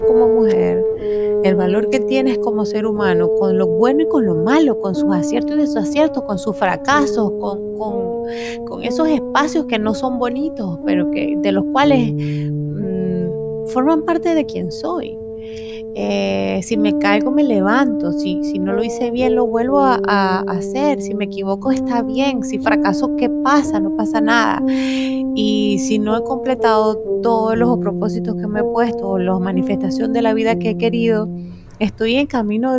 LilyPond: \new Staff \with { instrumentName = "tuba" } { \time 4/4 \tempo 4 = 61 a4 gis2 a4~ | a4 d'4 cis'4 gis4 | ais4 b4 cis'4 d'4 | d4 a2.~ |
a4 d'2 ais8 a8 | g2 c'4 d'4 | dis'8 d'8 c'4. ais8 a8 g8 | f4 ais4 c'4 f4 | }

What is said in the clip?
como mujer, el valor que tienes como ser humano, con lo bueno y con lo malo, con sus aciertos y desaciertos, con sus fracasos, con, con, esos espacios que no son bonitos, pero que, de los cuales mm, forman parte de quien soy. Eh, si me caigo, me levanto. Si, si no lo hice bien, lo vuelvo a, a, hacer. Si me equivoco, está bien. Si fracaso, ¿qué pasa? No pasa nada. Y si no he completado todos los propósitos que me he puesto, la manifestación de la vida que he querido, estoy en camino